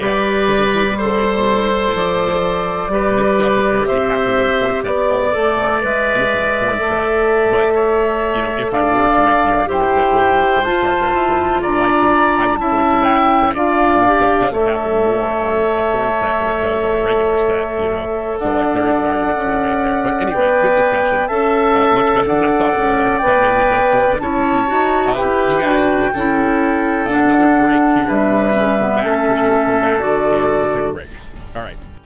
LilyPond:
<<
  \new Staff \with { instrumentName = "flute" } { \time 4/4 \tempo 4 = 62 d''4 c''4 d''2 | e''4 d''4 e''2~ | e''4 f''4 g''4 a''4 | ais''4 a''8 g''8 f''4 e''4~ |
e''2. fis''4~ | fis''4 g''4 a''4 fis''4 | g''4 a''4 g''2 | fis''4 e''2 d''4 | }
  \new Staff \with { instrumentName = "oboe" } { \time 4/4 b'4 c''2 b'4 | c''4 d''2. | cis''4 d''4 c''2 | d''4 e''4 d''4 cis''4~ |
cis''2. d''4~ | d''2 e''4 d''4~ | d''4 cis''4 b'4 a'4~ | a'4 b'4 a'2 | }
  \new Staff \with { instrumentName = "clarinet" } { \time 4/4 g'4 a'2 g'4~ | g'4. a'8 b'4 a'4~ | a'2 g'4 f'4~ | f'4 e'4 f'8 g'8 a'4~ |
a'1~ | a'4 b'4 a'2 | b'4 e'8 fis'8 g'8 fis'8 e'4 | d'4. cis'16 b16 cis'4 fis'4 | }
  \new Staff \with { instrumentName = "bassoon" } { \time 4/4 g2 f4 g4 | c'4 b8 a8 gis4 a4~ | a4 d'4 e'4 f'8 e'8 | d'4 cis'4 d'4 a4~ |
a2. d'4 | cis'4 b4 cis'4 d'8 cis'8 | b4 cis'8 dis'8 e'8 d'8 cis'4 | d'4 g4 a4 d4 | }
>>